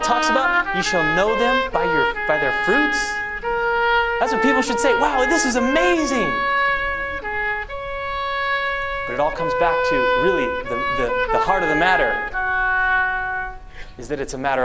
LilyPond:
\new Staff \with { instrumentName = "oboe" } { \time 4/4 \tempo 4 = 141 dis'4 f'8 g'8 gis'4 c''4 | ais'4 gis'2. | ais'2 a'4 ais'4 | gis'4 c''4 cis''2~ |
cis''4 gis'4 cis''2~ | cis''2 b'2~ | b'4 cis''4 b'8 a'8 gis'4~ | gis'4 fis'2. | }